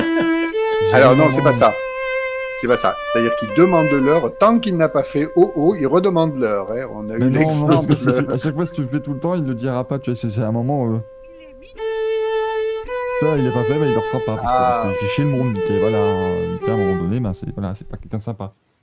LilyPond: \new Staff \with { instrumentName = "violin" } { \time 4/4 \tempo 4 = 112 e'4 a'4 c''8 b'8 c''4~ | c''4 d''4. c''4 b'8 | c''1~ | c''1~ |
c''1~ | c''2 a'2 | b'4 a'2 b'4~ | b'4 a'2 g'4 | }